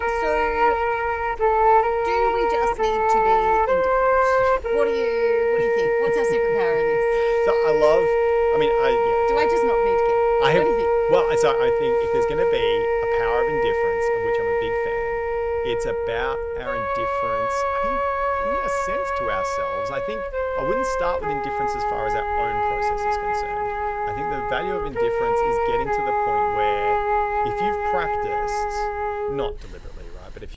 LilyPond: \new Staff \with { instrumentName = "flute" } { \time 4/4 \tempo 4 = 65 ais'4. a'8 ais'4 a'4 | c''4 ais'2.~ | ais'1~ | ais'1~ |
ais'2 cis''2~ | cis''2 c''4 gis'4~ | gis'2. ais'4 | gis'1 | }